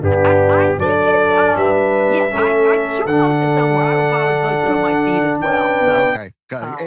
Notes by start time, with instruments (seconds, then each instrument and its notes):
0.00 tuba G2, trombone B3, horn D4, trumpet G4
0.77 tuba F#3, trombone D4, horn A4, trumpet D5
1.56 tuba G3, horn B4, trumpet E5
2.29 tuba A3, trombone C#4, horn A4
3.06 tuba D3, trombone D4, trumpet F#5
4.65 tuba D4
5.41 tuba C#4, horn B4, trumpet G5
5.80 tuba B3